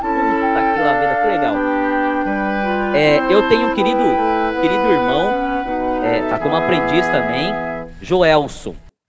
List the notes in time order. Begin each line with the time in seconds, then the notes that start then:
0.00 C#4 E4 A4 A5
0.41 G5
0.76 D4 F5
1.52 B3 G4 G5
2.24 G3 B4
2.62 F4
3.01 C4 E4 C5
3.37 A5
3.75 B3 B4 G5
4.15 A3
4.50 B3 F#5
5.27 C#4
5.63 B2 D#4
6.03 A4
6.18 E5
6.39 E3 B3 G#4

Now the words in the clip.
Puta que lá vida, que legal. É, eu tenho um querido, querido irmão, é, tá como aprendiz também, Joelson.